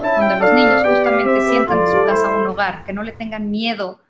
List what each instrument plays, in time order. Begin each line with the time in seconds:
0.00 tuba C#4, trombone E4, horn E5, trumpet A5
0.21 trumpet G5
0.39 tuba D4, trombone A4, horn D5, trumpet F5
0.66 tuba C4
0.84 tuba B3, trombone G4, trumpet G5
1.05 trumpet F5
1.23 tuba C4, horn C5, trumpet E5
1.46 horn B4
1.66 tuba F3, trombone F4, horn A4, trumpet D5
1.92 tuba G3
2.06 trombone E4, trumpet C5
2.12 tuba A3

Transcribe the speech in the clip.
donde los niños justamente sientan de su casa un hogar, que no le tengan miedo